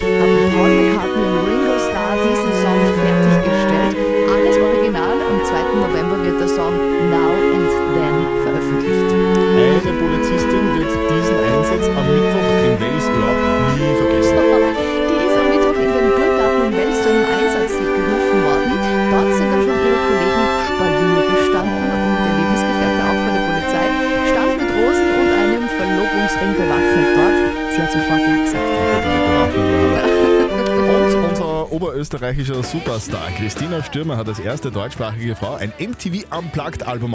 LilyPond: <<
  \new Staff \with { instrumentName = "violin" } { \time 4/4 \tempo 4 = 61 cis''4 dis''2 cis''4 | b'4 ais'4 gis'2~ | gis'4 a'4 b'4 cis''4 | dis''4 e''4 c''4 d''4 |
e''4 fis''4 g''2 | a''2 g''2~ | g''4 f''4 g''4 gis''4 | g''4 f''4 dis''4 d''4 | }
  \new Staff \with { instrumentName = "violin" } { \time 4/4 a'8 gis'8 fis'4 b'4. ais'8 | gis'4 fis'2 f'4~ | f'4 fis'4 e'2 | a'4 b'4 a'4. g'8~ |
g'4 a'4 g'4 b'4 | e''4 d''4 b'2 | c''4 ais'2.~ | ais'4 c''8 d''8 g'8 a'8 b'4 | }
  \new Staff \with { instrumentName = "viola" } { \time 4/4 fis'8 e'8 dis'4 gis'4. dis'8~ | dis'4 cis'2.~ | cis'2 b4 a4~ | a4 b4 e'4 d'4 |
c'2 d'4 g'4~ | g'4 fis'4 d'2 | dis'4 f'4 dis'4 f'4 | dis'4. d'8 dis'8 f'8 g'4 | }
  \new Staff \with { instrumentName = "cello" } { \time 4/4 fis4 b8 ais8 gis8 fis8 f8 g8 | gis4 ais8 b8 cis'2 | cis4 fis4 gis4 a4 | fis4 gis4 a4 b4 |
c'4 a4 b4 g4 | c'4 d'4 g2 | c'4 d'4 dis'4 d'4 | dis'4 a8 b8 c'4 g4 | }
>>